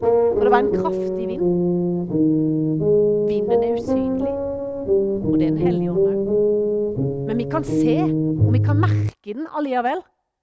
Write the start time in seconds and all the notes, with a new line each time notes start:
0.02 A#3
0.35 G#3
0.71 F#3
1.39 F3
2.10 D#3
2.79 G#3
3.48 A#3
3.87 C4
4.19 C#4
4.86 G3
5.23 D#3
5.60 F3
5.93 G3
6.26 G#3
6.96 C#3
7.67 D#3
8.38 G#2